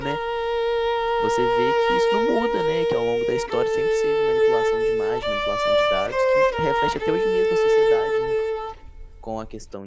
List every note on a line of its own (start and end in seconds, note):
0.00 3.48 A#4
3.49 5.21 A4
5.21 6.08 D5
6.11 6.52 C5
6.52 6.95 A#4
7.00 8.74 A4